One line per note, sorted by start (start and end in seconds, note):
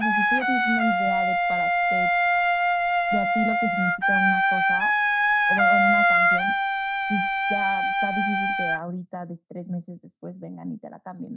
0.00 0.40 G#5
0.40 0.80 F#5
0.80 4.00 F5
4.00 4.80 G5
4.80 5.58 G#5
5.58 6.38 F5
6.38 8.78 G5